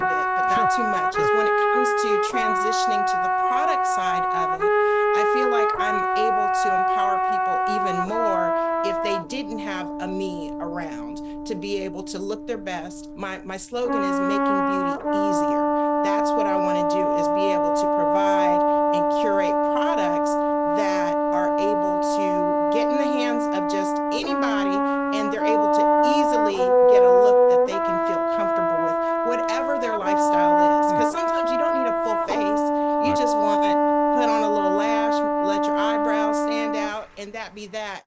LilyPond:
\new Staff \with { instrumentName = "trombone" } { \time 4/4 \tempo 4 = 52 fis'4 gis'4 fis'2 | gis'4 fis'2 e'4 | d'1 | cis'4 d'2.~ |
d'1~ | d'4 cis'4 d'4 b4 | e'2 d'4 e'4 | d'1 | }